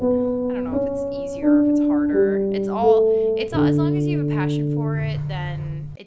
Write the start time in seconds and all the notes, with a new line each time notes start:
0.00 B3
0.72 C#4
1.42 D4
2.12 G3
2.81 A3
3.53 D3